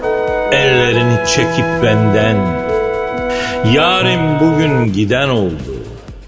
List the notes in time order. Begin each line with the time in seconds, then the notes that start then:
0.00 A3 D#4 B4 F#5
0.46 G#3
0.89 F#3 E4 G#5
1.35 E3
1.80 F#5
2.20 B3
2.65 A3
3.11 B3
3.99 B2 D#4
4.47 A4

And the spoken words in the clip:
Ellerini çekip benden. Yarim bugün giden oldu.